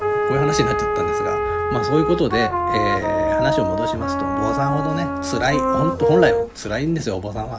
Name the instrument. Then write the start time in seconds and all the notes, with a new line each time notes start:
trombone
0.00 G#4
2.30 F#4
2.51 F4
3.01 D#4
3.98 C#4
5.50 C4
5.97 A#3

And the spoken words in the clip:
こういう話になっちゃったんですが、まあ、そういうことで、えー、話を戻しますと坊さんほどね辛い本当本来は辛いんですよお坊さんは。